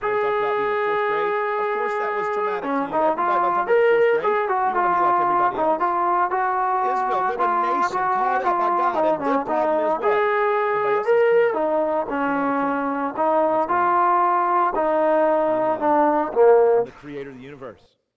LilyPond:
\new Staff \with { instrumentName = "trombone" } { \time 4/4 \tempo 4 = 114 gis'1~ | gis'4 cis'8 dis'8 f'4 ais'4 | gis'8 fis'8 f'4. dis'8 f'4 | fis'2 f'4 fis'4 |
f'4 dis'8 cis'8 dis'4 gis'4~ | gis'4 ais'4 dis'4 cis'4~ | cis'4 dis'4 f'2 | dis'2 d'4 ais4 | }